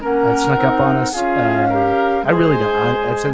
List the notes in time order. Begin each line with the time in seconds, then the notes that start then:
0.00 A#3 C#4 A#4 F#5
0.55 C4 D#4
1.12 C#4 F4 G#4 F5
1.69 G4 A#4
2.22 G#3 G#4 C5 G#5